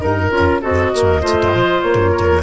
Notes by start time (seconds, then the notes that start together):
0.00 D#4 A#4
0.30 C#4 F4
0.61 C4 F#4 A4 D#5
0.94 A#3 A#4
1.20 A3 F4 C5
1.53 F3
1.82 A#3 C#5
2.11 A#4